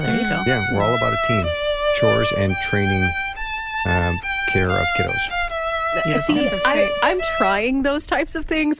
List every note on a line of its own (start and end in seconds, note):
0.00 0.80 F#5
0.80 1.43 E5
1.43 2.48 D5
2.48 3.33 G5
3.36 4.21 A5
4.22 4.65 G5
4.69 5.08 F5
5.08 5.29 G5
5.29 5.50 F5
5.50 6.35 E5
6.35 7.18 D5
7.18 7.61 E5